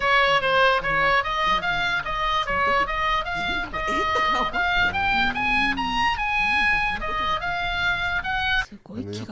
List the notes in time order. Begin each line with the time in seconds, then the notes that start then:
0.00 C#5
0.41 C5
0.82 C#5
1.23 D#5
1.61 F5
2.04 D#5
2.46 C#5
2.86 D#5
3.25 F5
3.72 D#5
4.52 F5
4.92 G5
5.34 G#5
5.76 A#5
6.17 G#5
7.00 D#5
7.40 F5
8.23 F#5